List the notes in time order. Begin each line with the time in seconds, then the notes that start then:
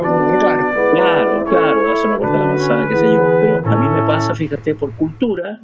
0.00 B3 D4 F#4 D5
0.73 G#3 B3 E4
1.45 A3 C#4 C#5
1.83 E4
2.18 D3 D4 F#4 B4
2.56 C#4
2.89 E3 B3 G#4
3.64 A2 C#4 E4 A4